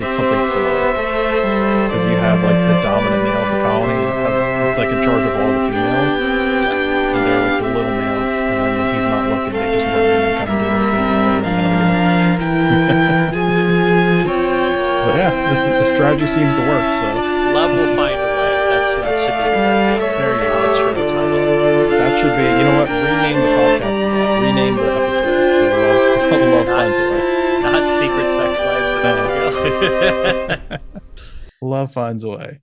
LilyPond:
<<
  \new Staff \with { instrumentName = "violin" } { \time 4/4 \tempo 4 = 63 e''2 d''2 | e''2 g''4. f''8 | e''2 f''4 e''4 | f''4 g''4 gis''4 g''4~ |
g''4 a''2 g''4 | f''4 e''4 d''4 f''4 | g''8 a''8 ais''4 g''2 | a''2 g''8. f''16 dis''4 | }
  \new Staff \with { instrumentName = "violin" } { \time 4/4 c''2. b'4 | c''4 g'2.~ | g'2 a'4 ais'4~ | ais'2 gis'4 cis''4 |
c''4 e''4 d''2~ | d''4 cis''4 a'2 | ais'8 c''8 d''4 c''2~ | c''4 d''2 c''4 | }
  \new Staff \with { instrumentName = "viola" } { \time 4/4 g'4 a'2 g'4~ | g'4 c'4 d'8 c'8 d'4 | c'2. ais8 c'8 | d'4 e'4 f'2 |
e'2 f'4 g'4 | a'4. g'8 f'4. e'8 | d'4 g'4. f'8 g'8 e'8 | f'2 g'2 | }
  \new Staff \with { instrumentName = "cello" } { \time 4/4 c'8 b8 a8 g8 f4 g4 | c4 c'4 b2 | c'2 a4 g4 | f4 e4 f4 c'8 ais8 |
c'4 cis'4 d'4 ais4 | a8 g8 a4 d4 d'8 c'8 | ais8 a8 g4 c'8 d'8 e'8 c'8 | f'8 e'8 d'8 c'8 b4 c'4 | }
>>